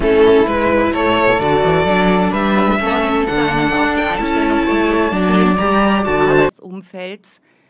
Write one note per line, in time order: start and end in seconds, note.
0.00 0.45 A3
0.00 0.45 C#4
0.00 0.93 E4
0.00 0.46 A4
0.46 0.92 G#3
0.46 1.39 E4
0.46 0.93 B4
0.93 1.39 A3
0.93 2.31 A4
0.93 1.39 C#5
1.39 1.62 D3
1.39 1.87 F#4
1.39 2.32 D5
1.64 1.84 E3
1.84 2.31 F#3
1.84 2.79 D4
2.31 2.79 G3
2.31 2.77 B4
2.31 3.26 E5
2.79 3.27 A3
2.79 3.26 C#4
2.79 4.66 A4
3.26 3.72 D3
3.26 4.18 D4
3.26 3.96 F#5
3.72 4.18 D4
3.96 4.16 G5
4.16 4.67 C#4
4.16 5.11 E4
4.16 5.55 A5
4.66 5.11 A3
4.66 5.11 C#5
5.11 5.58 F#3
5.11 5.57 D4
5.11 6.27 D5
5.56 6.06 G3
5.56 6.04 G4
5.56 6.03 A#5
6.04 6.49 D3
6.04 6.49 F#4
6.04 6.49 A5
6.27 6.49 C5